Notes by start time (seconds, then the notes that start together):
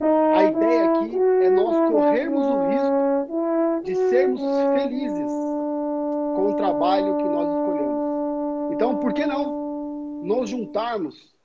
0.00 D#4
0.53 E4
1.12 F#4
1.66 E4
1.91 D4
2.20 C#4
3.28 E4
3.83 F#4
4.35 C#4
4.90 D4